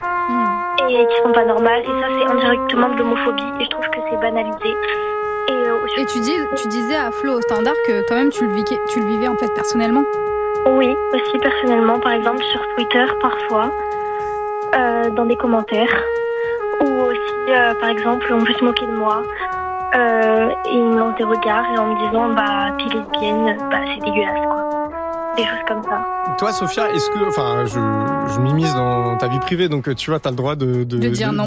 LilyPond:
\new Staff \with { instrumentName = "trombone" } { \time 4/4 \tempo 4 = 65 f'4 ais4 c'4 cis'4 | dis'4 gis'2. | ais'4 gis'2.~ | gis'1~ |
gis'4 ais'4 gis'2~ | gis'4 fis'2 f'4 | cis'4 d'8 cis'8 d'4 e'4 | fis'4 gis'4 cis'4 fis'4 | }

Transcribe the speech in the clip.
Hmm. et qui sont pas normales. Et ça, c'est indirectement de l'homophobie, et je trouve que c'est banalisé. Et, euh, Et tu, dis, tu disais à Flo au standard que toi-même tu le, vivais, tu le vivais en fait personnellement. Oui, aussi personnellement, par exemple sur Twitter parfois, euh, dans des commentaires, ou aussi, euh, par exemple, on peut se moquer de moi. Euh, et ils me lancent des regards et en me disant bah t'es lesbienne, bah c'est dégueulasse quoi. Des choses comme ça. Toi, Sophia, est-ce que, enfin, je, je m'immisce dans ta vie privée, donc tu vois, t'as le droit de, de, De dire non.